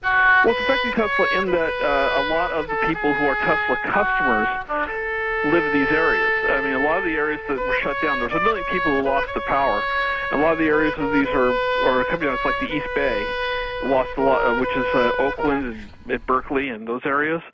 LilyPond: \new Staff \with { instrumentName = "oboe" } { \time 4/4 \tempo 4 = 123 fis'4 b'4 cis''4 b'4~ | b'4. a'8 gis'2 | fis'4. d'8 a'2~ | a'2.~ a'8 b'8 |
cis''4 d''8 cis''4 b'8 cis''4~ | cis''2 b'8 ais'8 b'4~ | b'4 cis''4 b'2~ | b'4 ais'4 b'4. ais'16 gis'16 | }